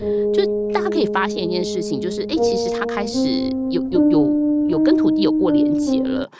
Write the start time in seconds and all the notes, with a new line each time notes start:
0.00 G#3
2.36 A#3
3.13 C4
3.94 D4
4.70 D#4
5.47 D4
5.85 C4